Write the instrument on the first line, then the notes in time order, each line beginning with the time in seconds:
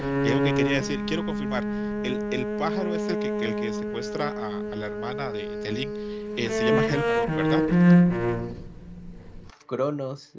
cello
0.00 C#3
0.78 G#3
6.48 A3
6.89 A#3
7.28 D#3
7.70 F3
8.10 A#2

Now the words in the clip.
Y algo que quería decir, quiero confirmar, el, el pájaro es el que, el que secuestra a, a la hermana de, de Link, eh, se llama Ujú. Helmarok, ¿verdad? Cronos.